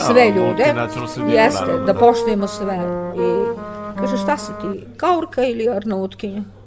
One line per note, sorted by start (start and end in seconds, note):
0.00 1.17 D#4
1.17 1.56 D4
1.57 1.95 C4
1.95 2.35 A#3
2.38 2.74 G#3
2.74 3.14 F3
3.16 3.55 A#3
3.55 3.94 G#3
3.94 4.34 G3
4.35 4.74 G#3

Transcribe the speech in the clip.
sve ljude. Sredinu, jeste, naravno, da, da poštujemo sve. I kaže, šta si ti, kaurka ili arnautkinja?